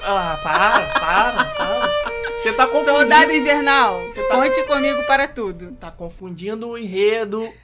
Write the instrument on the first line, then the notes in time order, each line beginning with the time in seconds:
violin
0.00 D#5
1.54 D5
2.06 A#4
4.15 C5
4.67 D5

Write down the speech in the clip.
Ah, para, para, para. Você tá confundindo. Soldado Invernal, tá- conte comigo para tudo. Tá confundindo o enredo,